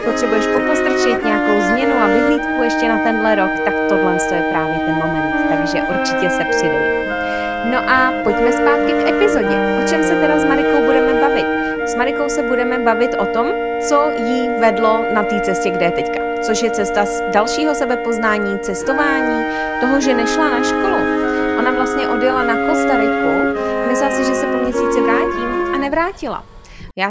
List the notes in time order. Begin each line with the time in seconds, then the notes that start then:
0.00 C4 D#4 G#4 D#5
0.60 F#4
1.19 D4 F4 A#4 F5
1.77 A#3 D4
2.35 D#4 G5
3.54 D#3
4.75 D#4
5.30 D4
5.88 C4 C5
6.46 A#3
7.04 G#3 F5
8.24 A#3 D4 A#4
8.80 G#3
9.41 G3 D#4 G5
10.00 F3
10.60 D#3
11.75 A#3 D4 F5
18.84 D#4 G5
20.00 C4 G#4 G#5
21.21 F#5
22.37 C#4 F5
23.53 G#3 C4 D#5
24.12 F#4
24.71 A#3 C#4 F4 C#5
25.30 G#3 F4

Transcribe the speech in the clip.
potřebuješ popostrčit nějakou změnu a vyhlídku ještě na tenhle rok, tak tohle je právě ten moment, takže určitě se přidej. No a pojďme zpátky k epizodě. O čem se teda s Marikou budeme bavit? S Marikou se budeme bavit o tom, co jí vedlo na té cestě, kde je teďka. Což je cesta z dalšího sebepoznání, cestování, toho, že nešla na školu. Ona vlastně odjela na Kostariku a myslela si, že se po měsíci vrátí a nevrátila. Já